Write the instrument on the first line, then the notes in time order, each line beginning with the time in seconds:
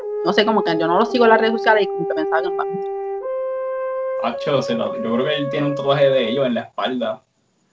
horn
0.00 G#4
1.08 G4
3.21 C5
4.30 C#5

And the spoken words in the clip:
No sé, como que yo no lo sigo en las redes sociales y como que pensaba que no. Hacho, yo creo que él tiene un tatuaje de ellos en la espalda.